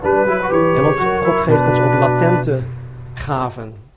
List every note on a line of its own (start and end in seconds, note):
0.00 0.25 G3
0.00 0.27 D4
0.00 0.98 B4
0.00 0.52 B4
0.25 0.49 F#3
0.25 0.39 E4
0.42 0.49 F#4
0.49 0.76 E3
0.49 0.98 G4
0.49 1.49 C#5
0.77 1.00 C#3
0.98 1.47 F#3
0.98 1.22 F#4
0.98 1.47 A#4
1.24 1.48 E4
1.47 2.44 B2
1.47 2.46 D4
1.47 2.45 F#4
1.47 2.47 B4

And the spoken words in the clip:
En want God geeft ons ook latente gaven